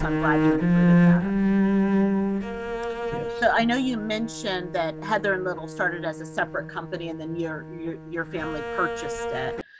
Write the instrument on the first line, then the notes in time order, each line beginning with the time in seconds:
cello
0.00 D#3
0.60 F3
1.21 G3
2.41 A#3
3.59 D#3
8.38 A#3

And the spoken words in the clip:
So I'm glad you included that. Yes. So I know you mentioned that Heather and Little started as a separate company, and then your your, your family purchased it.